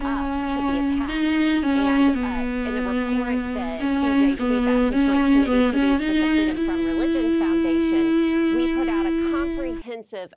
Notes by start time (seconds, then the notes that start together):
0.00 C#4
1.08 D#4
1.62 C#4
2.14 B3
3.80 C#4
4.39 B3
4.92 C#4
5.46 B3
5.73 C#4
5.99 D#4
6.57 E4